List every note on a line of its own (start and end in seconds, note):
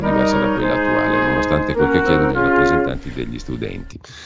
0.00 0.58 G3
0.00 1.73 D#4
0.00 0.59 A#4
0.00 0.31 D#5
0.31 0.59 C#5
0.60 1.73 G#3
0.60 1.77 G#4
0.60 1.76 C5
1.73 2.02 A#3
1.73 2.03 C#4
1.73 2.33 F#4
1.73 2.34 A#4
2.03 2.33 C4
2.03 2.32 D#4
2.32 2.92 C#4
2.32 2.90 F4
2.32 2.91 F4
2.32 2.91 G#4